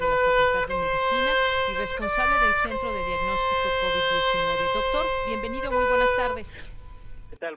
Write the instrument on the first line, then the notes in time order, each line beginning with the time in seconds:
oboe
0.00 B4
0.69 C5
2.01 D5
2.69 C5
5.70 B4